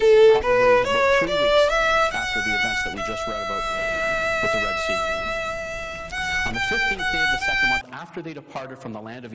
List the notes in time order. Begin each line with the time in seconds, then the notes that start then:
0.00 A4
0.42 B4
0.84 C#5
1.27 D5
1.69 E5
2.10 F#5
2.96 E5
6.10 F#5
6.54 G5
6.98 F#5
7.40 G5